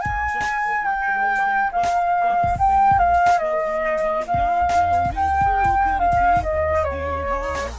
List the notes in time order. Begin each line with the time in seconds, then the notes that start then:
0.00 G#5
0.85 G5
1.71 F5
2.58 G5
2.98 F5
3.38 D#5
4.27 F5
5.15 G5
5.99 F5
6.42 D#5
6.83 C#5